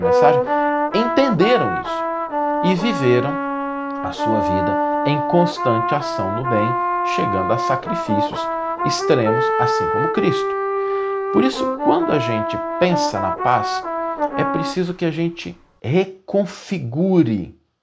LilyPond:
\new Staff \with { instrumentName = "trombone" } { \time 4/4 \tempo 4 = 130 b4 d'4 e'4 fis'4 | e'4 d'4 cis'2~ | cis'4 d'2. | f'4 e'4 f'2~ |
f'4 e'8 d'8 e'4 f'8 g'8 | a'2 g'2~ | g'4 c'8 d'8 e'2 | d'8 e'8 fis'4 e'8. d'16 cis'4 | }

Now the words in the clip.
mensagem, entenderam isso e viveram a sua vida em constante ação no bem, chegando a sacrifícios extremos, assim como Cristo. Por isso, quando a gente pensa na paz, é preciso que a gente reconfigure